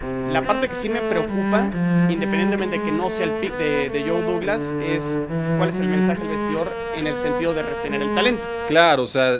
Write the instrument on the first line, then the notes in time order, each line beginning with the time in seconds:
cello
0.01 C3
0.45 C4
0.66 B3
0.87 A3
1.29 G3
1.73 F3
2.15 G3
2.60 G#3
3.02 A3
3.49 B3
3.88 A3
4.45 D3
5.29 E3
5.72 F#3
6.15 G#3
6.58 A#3
7.01 B3
7.45 A#3
7.88 G#3
8.30 A#3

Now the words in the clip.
La parte que sí me preocupa, independientemente de que no sea el pick de, Joe Douglas, es cuál es el mensaje al vestidor en el sentido de retener el talento. Claro, o sea...